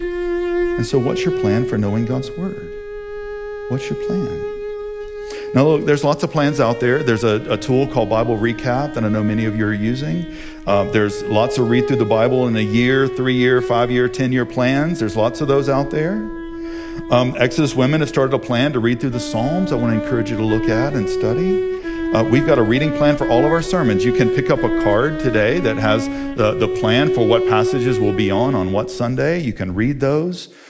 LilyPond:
\new Staff \with { instrumentName = "viola" } { \time 4/4 \tempo 4 = 66 f'4 fis'4 gis'2~ | gis'2. ais'4 | dis'2.~ dis'8. gis'16~ | gis'4.~ gis'16 fis'2 e'16~ |
e'1~ | e'4 d'4. e'8 fis'4 | e'4 d'8 e'8 fis'4 e'8 dis'8 | cis'4 fis'2. | }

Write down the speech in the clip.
And so, what's your plan for knowing God's word? What's your plan? Now, look, there's lots of plans out there. There's a, a, tool called Bible Recap that I know many of you are using. Uh, there's lots of read through the Bible in a year, three year, five year, 10 year plans. There's lots of those out there. Um, Exodus Women have started a plan to read through the Psalms. I want to encourage you to look at and study. Uh, we've got a reading plan for all of our sermons. You can pick up a card today that has the, the plan for what passages will be on on what Sunday. You can read those.